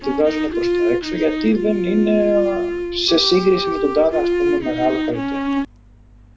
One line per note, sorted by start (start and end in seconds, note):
0.02 0.25 C#4
0.25 0.51 D#4
0.52 1.02 F4
1.02 1.53 D#4
1.54 3.07 F4
3.07 4.10 G4
4.12 4.61 F4
4.61 5.13 D#4
5.13 5.65 C#4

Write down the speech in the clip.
τη βγάζουν προς τα έξω γιατί δεν είναι ε, σε σύγκριση με τον τάδε ας πούμε μεγάλο καλλιτέχνη.